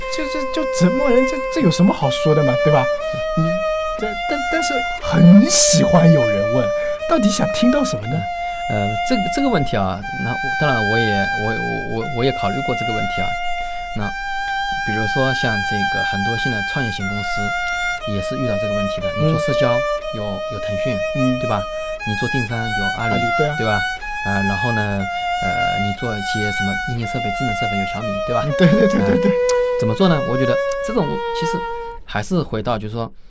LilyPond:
\new Staff \with { instrumentName = "violin" } { \time 4/4 \tempo 4 = 60 c''2 d''4 dis''4 | f''4 d''2 dis''4 | f''2 g''2 | f''2 g''2~ |
g''4 f''4 dis''4 d''4 | dis''2 gis''8 fis''8 f''8 fis''8 | gis''4 f''4 fis''4 f''4 | dis''8 cis''8 b'4 cis''4 ais'4 | }